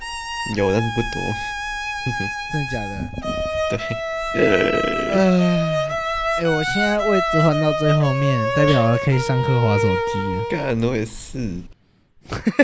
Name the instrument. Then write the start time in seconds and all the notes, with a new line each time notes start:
violin
0.00 A#5
0.56 G#5
3.22 D#5
3.78 E5
5.38 D#5
5.90 E5
6.44 F#5
6.99 E5
7.50 D#5
8.02 C#5
9.10 A#4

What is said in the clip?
有但是不多，真的假的？对，呃，呃，哎、我现在位置换到最后面，代表可以上课划手机。了。干我也是，